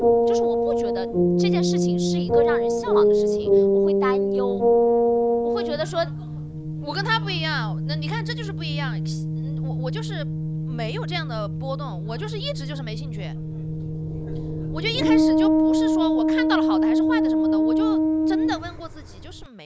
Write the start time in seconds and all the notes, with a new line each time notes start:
0.00 A#3
1.13 F3
2.29 A#3
2.85 G#3
3.45 G3
4.59 A#3
5.73 D#3
15.00 D#4